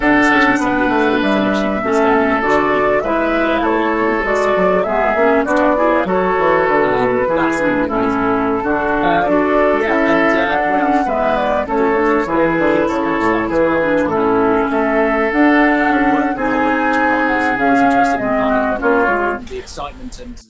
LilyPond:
<<
  \new Staff \with { instrumentName = "flute" } { \time 4/4 \tempo 4 = 99 fis''2 e''2 | d''4 e''4 cis''4 d''4 | e''4 d''4 cis''4 b'4~ | b'4 a'2~ a'16 d''8.~ |
d''16 e''4 fis''4 e''8 d''8 cis''8.~ | cis''16 b'4 cis''4 b'4 a'8.~ | a'16 e''4 fis''4.~ fis''16 gis''4~ | gis''8 fis''8 f''4 dis''4 cis''4 | }
  \new Staff \with { instrumentName = "oboe" } { \time 4/4 a'4 b'2 a'4~ | a'4 b'4 a'2 | gis'4 fis'8 gis'8 a'2 | gis'4 e'4~ e'16 fis'4 a'8.~ |
a'2~ a'16 b'4 a'8.~ | a'16 gis'4 a'4 gis'4 e'8.~ | e'16 a'2~ a'8. gis'4~ | gis'2~ gis'8 fis'8 f'4 | }
  \new Staff \with { instrumentName = "clarinet" } { \time 4/4 d'2. cis'4 | fis'4 e'2 fis'4 | b8 cis'8 d'8 e'8 fis'2 | e'8 d'8 cis'4~ cis'16 d'4 fis'8.~ |
fis'16 e'4 d'8 cis'8 b4 cis'8 d'16~ | d'16 e'2~ e'8 d'8 cis'8.~ | cis'4~ cis'16 d'4.~ d'16 dis'4~ | dis'4 cis'4 c'4 cis'8 f'8 | }
  \new Staff \with { instrumentName = "bassoon" } { \time 4/4 d'8 cis'8 b8 a8 g4 a4 | d4 gis4 a4 gis8 fis8 | gis8 ais8 b4 fis8 e8 d8 b,8 | e4 a,4~ a,16 d4 d'8.~ |
d'16 cis'4 d'4 gis4 a8.~ | a16 e8 d8 cis8 a,8 e4 a,8.~ | a,16 a4 d'4 cis'8. c'4~ | c'4 cis'4 gis4 ais8 gis8 | }
>>